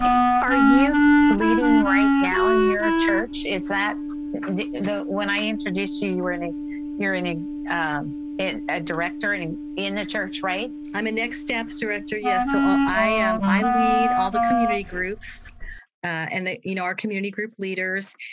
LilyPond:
\new Staff \with { instrumentName = "clarinet" } { \time 4/4 \tempo 4 = 130 b4 cis'4 d'4 e'8 d'8 | cis'4 fis'4 e'4 d'4~ | d'1~ | d'1~ |
d'1~ | d'1~ | d'2~ d'8 b8 cis'4 | a4 g8 b4. ais4 | }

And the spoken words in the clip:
Are you leading right now in your church? Is that the, the when I introduced you, you were in a you're in a, um, in a director in, in the church, right? I'm a Next Steps director. Yes. So I am. Um, I lead all the community groups. Uh, and the, you know our community group leaders,